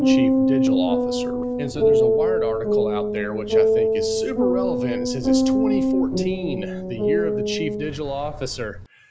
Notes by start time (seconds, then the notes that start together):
0.00 C4
0.87 B3
1.78 A3
2.64 G#3
3.49 A3
4.36 B3
5.24 C4
6.13 F#3
6.98 G#3